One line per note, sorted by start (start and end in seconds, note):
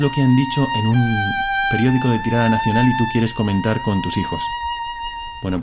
0.00 0.92 A#5
0.93 1.85 G5
1.85 3.24 A5
3.24 5.55 A#5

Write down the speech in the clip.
lo que han dicho en un periódico de tirada nacional y tú quieres comentar con tus hijos? Bueno,